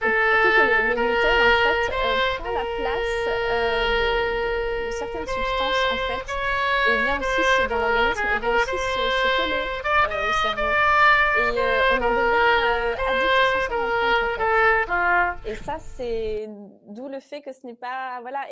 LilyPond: \new Staff \with { instrumentName = "oboe" } { \time 4/4 \tempo 4 = 125 a'2 ais'2 | c''4 ais'2.~ | ais'2. c''4~ | c''4 cis''2 c''4 |
ais'4 gis'8 ais'8 c''2~ | c''8 d''8 dis''4 d''2 | c''4 ais'2 c''4~ | c''8 ais'4. a'4 f'4 | }